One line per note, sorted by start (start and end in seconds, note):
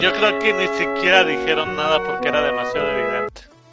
0.00 1.09 C#4
0.00 1.64 C#4
0.00 1.09 G#4
0.00 1.10 E5
1.09 1.64 A#3
1.09 1.64 F#4
1.09 2.22 F#5
1.64 2.18 F#3
1.64 2.74 F#4
1.64 2.19 A#4
2.18 2.73 B3
2.18 3.29 B4
2.24 2.73 D#5
2.73 3.29 G#3
2.73 3.29 G#4
2.73 3.28 E5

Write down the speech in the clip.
Yo creo que ni siquiera dijeron nada porque era demasiado evidente.